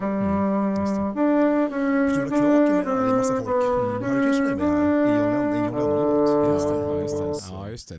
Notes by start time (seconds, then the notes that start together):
0.00 G3
1.14 D4
1.70 C#4
2.29 D4
2.84 C4
3.45 B3
3.99 C#4
4.58 D4
5.71 D3